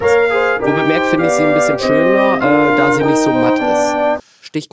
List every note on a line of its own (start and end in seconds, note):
0.00 0.60 A#3
0.00 0.29 A#4
0.00 0.30 C#5
0.00 0.62 F5
0.30 0.60 G#4
0.30 0.59 C5
0.59 1.20 D#4
0.59 2.40 G4
0.59 0.89 A#4
0.59 1.18 G5
0.94 1.20 C5
1.18 1.80 B3
1.18 1.78 D5
1.18 1.78 F5
1.78 2.41 C4
1.78 2.38 C5
1.78 2.40 D#5
2.40 3.01 D4
2.40 3.00 F4
2.40 3.32 A#4
2.40 2.99 F5
2.99 3.60 D#4
2.99 3.59 D#4
2.99 4.19 G5
3.32 3.58 C5
3.58 4.20 B3
3.58 4.19 D4
3.58 4.19 D5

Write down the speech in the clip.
ist. Wo bemerkt, finde ich sie ein bisschen schöner, äh, da sie nicht so matt ist. Sticht